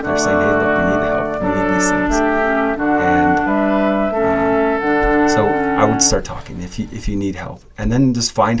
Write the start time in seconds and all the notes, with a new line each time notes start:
0.00 D3 A3 F#4 D5
1.39 F#3 D4 A4
2.08 A3 G4 E5
2.41 C#4
2.75 D3 D4 F#4 F#5
3.45 G3 B4 E5
4.10 A3 C#4 A4
4.78 D3 D4 F#5
5.47 C#4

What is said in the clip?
They're saying, "Hey, look, we need help. We need these things," and um, so I would start talking if you if you need help, and then just find